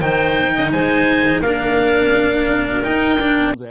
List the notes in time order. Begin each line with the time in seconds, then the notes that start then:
0.00 D#3 D#4 C5 G5
0.54 D#5
0.71 G#3 C5 G#5
1.40 A#3 D4 A#4 F5
2.83 D#4 G5
3.18 D4